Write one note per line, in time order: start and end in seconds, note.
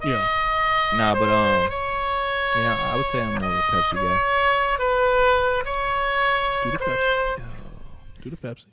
0.00 1.13 D#5
1.13 1.69 C5
1.69 3.39 C#5
3.41 3.94 D#5
3.94 4.79 C#5
4.79 5.63 B4
5.65 6.78 C#5
6.80 7.36 C5